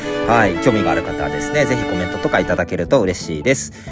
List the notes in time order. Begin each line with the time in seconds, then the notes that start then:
0.00 B3 D4 G#4 D5
0.30 E5
0.44 E4 D5
0.53 C#4 A4 E5
1.04 D4 F#5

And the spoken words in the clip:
はい。興味がある方はですね、ぜひコメントとかいただけると嬉しいです。